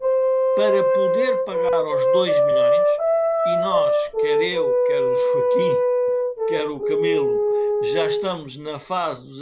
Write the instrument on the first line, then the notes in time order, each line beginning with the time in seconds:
horn
0.00 C5
1.50 B4
1.89 C5
2.26 D5
2.98 E5
3.71 D5
4.13 A4
4.52 B4
6.37 A4
6.79 G#4